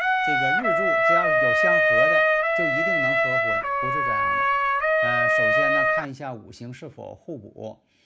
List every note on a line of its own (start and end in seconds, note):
0.00 0.60 F#5
0.63 1.22 E5
1.22 2.42 D#5
2.42 3.62 E5
3.63 4.80 C#5
4.80 6.00 D#5